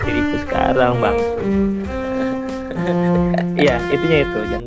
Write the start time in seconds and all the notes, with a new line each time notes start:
0.03 D4
0.46 C4
0.92 A#3
1.41 G3
1.86 C4
2.76 F3
3.69 F4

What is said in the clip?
diriku sekarang bang. Iya itunya itu jangan